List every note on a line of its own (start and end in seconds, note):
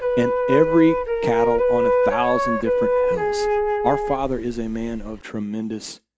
0.00 1.05 B4
1.06 1.58 A#4
1.58 2.10 B4
2.10 2.62 C#5
2.65 3.16 B4
3.16 4.22 G#4